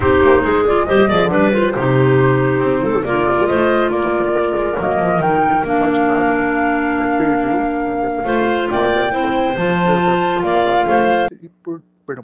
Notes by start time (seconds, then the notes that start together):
0.00 C4 D#4 G4 C5
0.21 A#3
0.42 G#3 G#4
0.65 F4 D5
0.85 G3 G4 C5 D#5
1.08 F3 G#4 D5
1.29 G3 D4 B4 D5
1.51 F4 C5
1.74 C3 D#4 G4
2.58 C4
2.82 A4
3.03 A#3 F4 A#4 D5
3.46 A3 C5 D#5
3.90 A#3 A#4 D5
4.54 G#3
4.78 F#3 A#3 D#5
4.99 F3
5.19 D#3 D#4 G5
5.63 A#3 D4 F5
8.24 A3 F4 C5
8.69 A#3 D5 G5
9.10 C4 E4 C5
9.57 F3 F4 A5
10.41 A#3 D5 F5
10.87 A3 C5